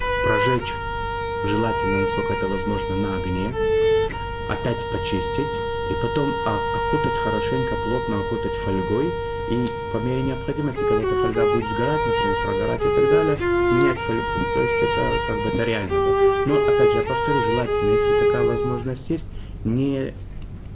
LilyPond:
\new Staff \with { instrumentName = "violin" } { \time 4/4 \tempo 4 = 102 b'4 ais'2.~ | ais'2 a'4 ais'4~ | ais'1~ | ais'1~ |
ais'2~ ais'16 gis'8 fis'8 gis'8 ais'16~ | ais'4.~ ais'16 gis'4 f'4 ais'16~ | ais'2. g'4 | gis'4 ais'4 gis'2 | }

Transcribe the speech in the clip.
прожечь, желательно, насколько это возможно, на огне, опять почистить, и потом окутать хорошенько, плотно окутать фольгой, и по мере необходимости, когда эта фольга будет сгорать, например, прогорать и так далее, менять фольгу. То есть это как бы это реально, да. Но, опять же, я повторю, желательно, если такая возможность есть, не